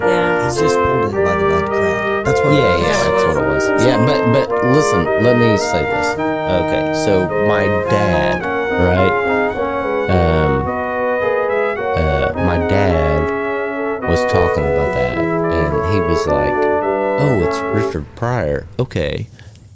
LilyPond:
<<
  \new Staff \with { instrumentName = "trumpet" } { \time 4/4 \tempo 4 = 107 ais'4 c''4 d''4 dis''4 | f''4 d''4 ais'4 c''4 | d''4 dis''4 f''4 g''4~ | g''4 dis''4 gis''4 fis''4 |
f''4 fis''2 dis''4~ | dis''8 e''8 fis''4 gis''8 fis''8 e''4~ | e''4 dis''4 e''4. d''8 | cis''4 d''4 e''2 | }
  \new Staff \with { instrumentName = "horn" } { \time 4/4 f'2 ais'2 | c''4 ais'4 g'4 a'4 | ais'1~ | ais'4 c''2 ais'4 |
gis'4 cis''8 b'8 ais'4 b'4~ | b'4 cis''4 gis'2~ | gis'8 a'8 b'2 gis'4 | a'8 gis'8 fis'4 b'4 a'8 g'8 | }
  \new Staff \with { instrumentName = "trombone" } { \time 4/4 d'4 c'4 g'2 | f'2 dis'2 | f'4 dis'4. d'8 dis'4~ | dis'2 f'8 dis'8 cis'8 dis'8 |
f'8 dis'8 cis'4 fis'2 | gis'4 fis'4 dis'4 cis'4~ | cis'4 fis'4 b4 e'4~ | e'4 d'2 cis'4 | }
  \new Staff \with { instrumentName = "tuba" } { \time 4/4 ais4 a4 g2 | a4 ais4 dis'8 d'8 c'4 | ais8 gis8 g8 gis8 ais4 dis4~ | dis4 gis4 f4 ais8 c'8 |
cis'8 c'8 ais8 gis8 fis4 b4 | ais8 gis8 ais4 c'4 cis'4~ | cis'4 b8 a8 gis8 fis8 e4 | a4 b8 a8 g4 a4 | }
>>